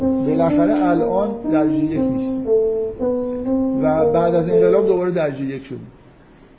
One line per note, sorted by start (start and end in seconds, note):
0.00 0.48 C4
0.48 0.96 D4
0.96 1.43 A#3
1.43 1.93 D#4
1.95 2.45 C4
2.45 2.95 A3
2.99 3.45 B3
3.45 3.95 C4
3.97 4.47 A#3
4.49 4.97 A3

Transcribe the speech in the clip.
بالاخره الان درجه یک نیستیم. و بعد از انقلاب دوباره درجه یک شدیم.